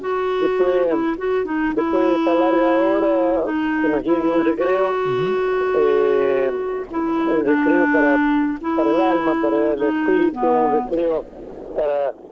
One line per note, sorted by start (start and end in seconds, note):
0.00 0.86 F#4
0.87 1.16 E4
1.17 1.45 F#4
1.45 1.73 D#4
1.74 3.43 E4
3.43 4.00 D#4
4.05 4.57 E4
4.57 6.85 F#4
6.90 7.44 E4
7.44 8.58 D4
8.61 9.75 E4
9.75 10.32 D#4
10.32 10.89 B3